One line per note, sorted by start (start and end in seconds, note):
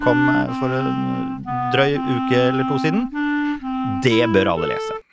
0.00 0.45 D4
0.45 1.40 C4
1.44 1.91 B3
1.92 3.11 C4
3.11 3.58 D4
3.59 4.06 C4
4.06 4.53 E4
4.53 5.01 A4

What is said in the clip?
kom eh, for en eh, drøy uke eller to siden. Det bør alle lese.